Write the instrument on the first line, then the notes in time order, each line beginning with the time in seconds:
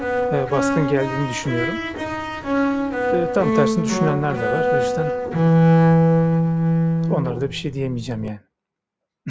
double bass
0.00 B3
0.49 C#4
0.97 D#4
1.46 E4
1.96 D#4
2.43 C#4
2.91 B3
3.42 A3
3.89 F#3
4.36 B3
5.33 E3